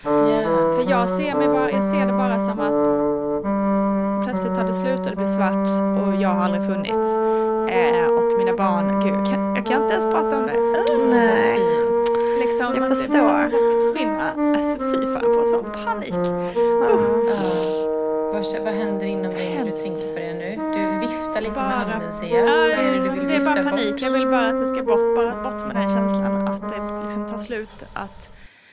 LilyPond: \new Staff \with { instrumentName = "bassoon" } { \time 4/4 \tempo 4 = 70 d8 e8 fis8 d8 g4 d4 | g4 fis4 g2 | a4 ais4 g4~ g16 a8.~ | a16 ais2~ ais8 c'8 d'8 ais16~ |
ais16 dis'8 d'8 c'8 ais8 gis8 f8 ais8.~ | ais16 dis2.~ dis8. | dis'4 gis4 ais8 c'8 cis'4 | c'4 ais8 gis8 g4 gis4 | }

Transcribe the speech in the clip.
Yeah. För jag ser, mig bara, jag ser det bara som att plötsligt tar det slut och det blir svart och jag har aldrig funnits. Eh, och mina barn, gud jag kan, jag kan inte ens prata om det. Uh, Nej. Liksom, jag att förstår. Att det ska försvinna. Alltså fy fan, jag får sån panik. Uh. Uh. Vad, vad händer inom dig när du tänker på det nu? Du viftar lite bara, med handen ser jag. vad är det liksom, du vill Det är bara panik. Bort? Jag vill bara att det ska bort. Bara bort med den känslan att det liksom tar slut. Att,